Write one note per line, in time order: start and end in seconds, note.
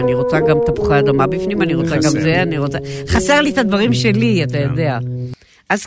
0.00 0.38 B3
0.39 0.76 A#3
0.76 1.15 G#3
1.16 1.55 F#3
1.55 1.90 E3
1.90 2.29 D#3
2.31 3.08 C#3
3.10 3.86 F#3
3.86 5.34 B2